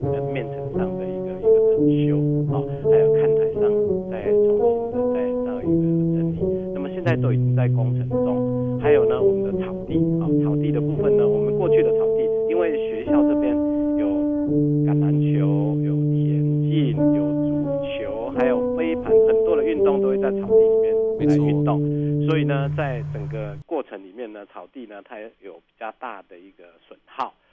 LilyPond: \new Staff \with { instrumentName = "tuba" } { \time 4/4 \tempo 4 = 85 cis4 fis4 a8 d4 cis8 | a4 gis8 fis8 gis8 ais8 b4 | e4 fis4 b,4. b8~ | b8 a8 g8 fis8 e8 d4 gis8~ |
gis8 a2 d'4.~ | d'8 d2.~ d8 | d'4 cis'4 b4 a4 | g4 a4 d2 | }